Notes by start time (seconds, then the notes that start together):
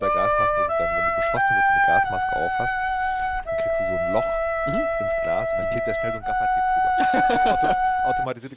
0.00 D5
0.68 E5
1.36 G5
2.04 F#5
3.45 E5
6.20 F#5